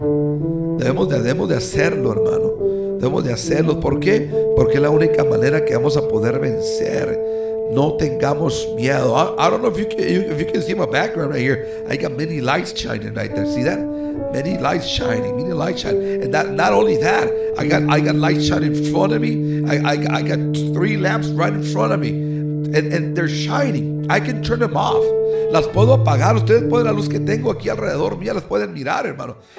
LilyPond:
\new Staff \with { instrumentName = "tuba" } { \time 4/4 \tempo 4 = 70 d8 e8 fis4 g8 a8 g8 fis8 | e8 d8 a2.~ | a1~ | a2.~ a8 d'8~ |
d'8 cis'4 b4 g4 a8~ | a8 d2.~ d8~ | d1~ | d4 a4 a,4 d4 | }